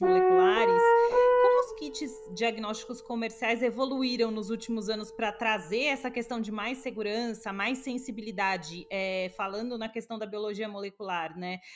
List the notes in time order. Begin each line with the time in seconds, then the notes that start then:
0.01 F#4
0.56 A#4
1.12 B4
1.67 A4